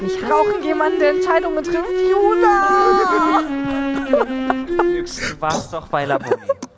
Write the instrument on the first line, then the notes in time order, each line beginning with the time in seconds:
viola
0.00 F#4
0.24 G#4
0.60 F#4
1.63 F4
1.83 F#4
2.20 F4
2.64 F#4
3.07 D#4
3.46 C#4
4.06 C4
4.14 A#3
4.26 C4
4.67 F4